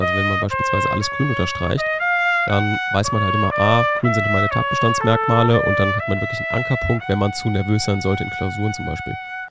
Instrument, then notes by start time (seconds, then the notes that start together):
trumpet
0.00 D#5
0.50 C5
1.00 C#5
1.77 D#5
1.99 F5
2.48 F#5
3.03 C#5
3.50 D5
4.03 E5
4.50 C#5
5.00 A4
5.53 D5
5.99 E5
7.00 F#5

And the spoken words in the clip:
Also wenn man beispielsweise alles grün unterstreicht, dann weiß man halt immer, ah, grün sind meine Tatbestandsmerkmale und dann hat man wirklich einen Ankerpunkt, wenn man zu nervös sein sollte in Klausuren zum Beispiel.